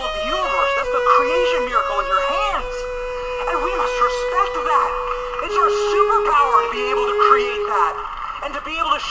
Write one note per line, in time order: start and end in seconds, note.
0.00 0.43 D#5
0.43 0.83 C#5
0.83 1.69 B4
1.70 2.56 C#5
2.58 5.46 B4
5.46 6.32 G#4
6.36 6.73 A#4
6.73 8.03 G#4